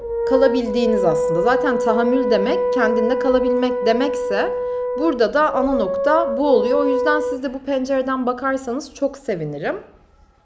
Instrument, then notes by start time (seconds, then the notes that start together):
horn
0.00 A#4
0.64 B4
5.45 C#5
6.43 B4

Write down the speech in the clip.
kalabildiğiniz aslında. Zaten tahammül demek kendinle kalabilmek demekse Burada da ana nokta bu oluyor. O yüzden siz de bu pencereden bakarsanız çok sevinirim.